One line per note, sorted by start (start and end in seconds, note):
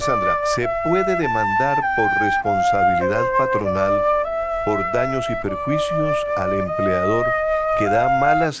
0.00 0.60 D5
0.61 1.21 E5
1.21 1.82 A5
1.82 2.42 G5
2.43 3.00 F5
3.00 3.61 C5
3.64 4.24 D5
4.24 5.45 E5
5.47 6.65 D5
6.65 7.85 D#5
7.85 8.45 F5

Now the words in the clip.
Sandra, ¿se puede demandar por responsabilidad patronal por daños y perjuicios al empleador que da malas